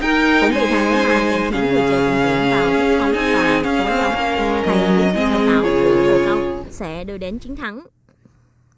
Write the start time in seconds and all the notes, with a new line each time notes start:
0.00 D#4 A#4 G5
0.51 G#3 C5 G#5
1.51 C#3 C#4 G#4 F5
2.65 C#4
3.12 C4 D#4 G#5
3.62 C#4 F5
3.87 C4
4.13 A#3 A#4
4.37 G#3
4.62 F#3 D#5
5.13 G#3 C4 G#4
5.62 C#3 F4 C#5